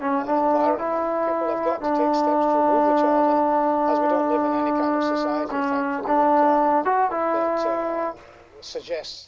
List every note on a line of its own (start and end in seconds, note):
0.00 0.25 C#4
0.25 0.78 D4
0.78 1.80 E4
1.80 5.49 D4
5.50 6.03 C#4
6.07 6.84 D4
6.84 7.10 F#4
7.10 8.16 E4